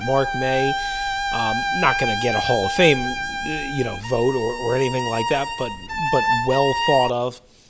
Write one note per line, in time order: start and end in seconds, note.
0.00 4.02 G5
4.02 5.88 A#5
5.88 6.49 A5
6.49 7.10 A#5